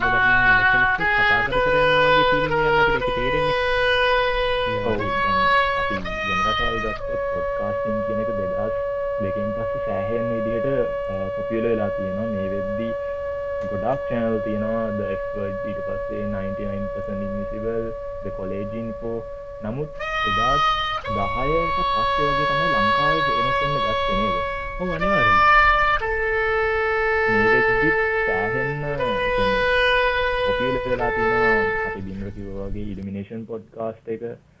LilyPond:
\new Staff \with { instrumentName = "oboe" } { \time 4/4 \tempo 4 = 60 fis'4 gis'8 b'4 ais'8 b'4~ | b'4 cis''4 dis''4 cis''4~ | cis''1~ | cis''1~ |
cis''1 | dis''4 cis''2.~ | cis''4 d''4 a'2~ | a'4 b'2 a'4 | }